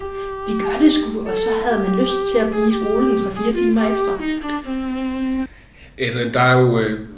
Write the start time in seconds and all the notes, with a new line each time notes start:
0.00 G4
1.25 A4
1.69 G4
2.52 G#4
2.70 G4
3.35 G#4
3.54 F4
3.79 G4
4.19 D#4
4.42 D4
4.64 C4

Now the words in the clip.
vi gør det sgu, og så havde man lyst til at blive i skolen 3-4 timer ekstra. Altså, der er jo øh,